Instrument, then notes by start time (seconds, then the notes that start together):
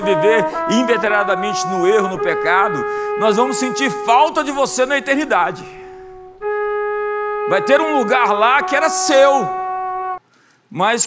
trombone
0.00 D#4
0.53 E4
1.07 F#4
2.16 G#4
4.29 F#4
6.41 G#4
8.59 F#4